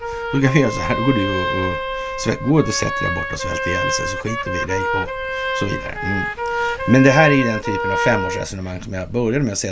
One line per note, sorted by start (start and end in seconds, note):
0.00 0.41 A#4
0.41 2.52 C5
2.56 3.38 C#5
3.38 4.23 C5
4.25 4.44 C#5
4.44 4.66 C5
4.68 5.06 A#4
5.06 5.91 C5
5.94 6.36 G#4
6.37 6.78 A#4
6.78 7.62 C5
7.63 8.47 A#4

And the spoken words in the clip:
då kan vi göra så här. Då går du och, och svält, går och sätter dig där borta och svälter ihjäl sig så skiter vi i dig och så vidare. Mm. Men det här är ju den typen av femårsresonemang som jag började med att säga